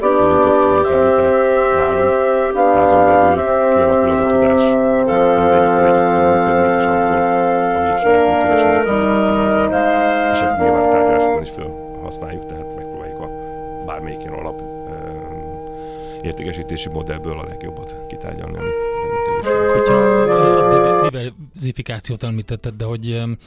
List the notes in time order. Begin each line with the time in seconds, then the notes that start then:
0.00 B3 D4 G4 D5
0.83 C4 E5
2.53 B3 D4 F5
3.35 C4 E5
4.23 C3
5.05 F3 A4 F5
8.01 A#3 D4 A#4
8.48 A3
8.84 G3 D#4 D#5
9.69 G#3 C5 F5
10.52 A#3 D4 A#4
11.40 D#3 D#4 G5
18.58 A#4
19.41 G#3 G#4 C5
19.85 G3
20.24 F3 F4 D5